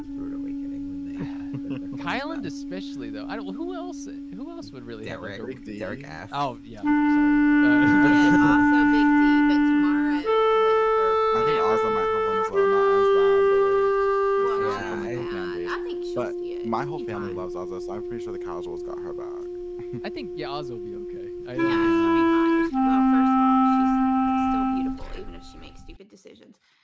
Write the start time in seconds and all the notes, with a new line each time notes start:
0.00 C#4
6.82 D4
10.23 A4
12.52 G4
14.76 F4
21.55 E4
22.70 C4